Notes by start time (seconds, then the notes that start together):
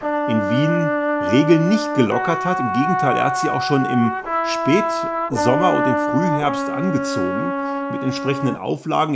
0.01 D4
2.09 F#4
4.24 E4
5.34 D4
6.45 C#4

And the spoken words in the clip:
in Wien Regeln nicht gelockert hat. Im Gegenteil, er hat sie auch schon im Spätsommer und im Frühherbst angezogen mit entsprechenden Auflagen.